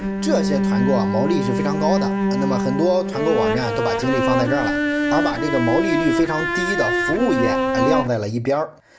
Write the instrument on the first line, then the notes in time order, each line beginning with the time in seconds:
cello
0.00 G3
3.13 A3
3.57 A#3
4.02 C4
4.45 D4
5.36 E4
6.26 F4
7.16 C4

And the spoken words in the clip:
这些团购啊，毛利是非常高的啊。那么很多团购网站都把精力放在这儿了，而把这个毛利率非常低的服务业晾在了一边儿。